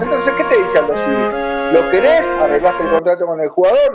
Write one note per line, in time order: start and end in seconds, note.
0.00 0.90 F4
0.00 0.89 A#4
0.00 0.86 C#5
0.07 0.92 A#3
0.89 1.31 G#3
0.89 1.95 G#4
0.89 1.31 C5
0.89 1.31 D#5
1.31 1.95 C#4
1.31 2.17 C#5
1.31 2.59 F5
1.95 2.17 C4
1.95 2.17 A#4
2.17 2.40 A#3
2.17 2.61 F4
2.17 2.60 C5
2.40 2.59 A3
2.59 2.81 A#3
2.59 2.99 F4
2.59 2.82 A#4
2.59 2.99 C#5
2.82 2.99 G#3
2.82 2.99 C5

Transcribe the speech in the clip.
Entonces, ¿qué te dice Aldo Civi? ¿Lo querés? ¿Arreglaste el contrato con el jugador?